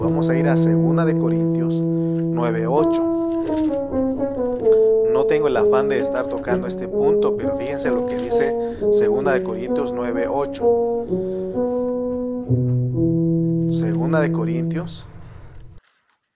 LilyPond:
\new Staff \with { instrumentName = "tuba" } { \time 4/4 \tempo 4 = 130 e1~ | e2 e'4. dis'8 | cis'8 c'8 cis'8 b8 a2 | gis4 cis'4 fis4 gis4 |
cis'4 b4 ais4 gis4 | fis4 b4 cis'4 ais4 | fis4 b2 b,4 | e1 | }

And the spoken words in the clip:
Vamos a ir a 2 de Corintios 9:8. No tengo el afán de estar tocando este punto, pero fíjense lo que dice 2 de Corintios 9:8. Segunda de Corintios